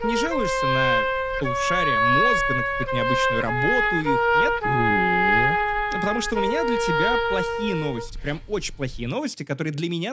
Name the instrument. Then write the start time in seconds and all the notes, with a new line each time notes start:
oboe
0.00 A#4
0.29 C5
1.43 C#5
2.86 C5
3.46 G#4
4.04 A#4
4.61 G#4
6.34 A#4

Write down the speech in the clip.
Не жалуешься на полушария мозга, на какую-то необычную работу их, нет? Нет. Потому что у меня для тебя плохие новости, прям очень плохие новости, которые для меня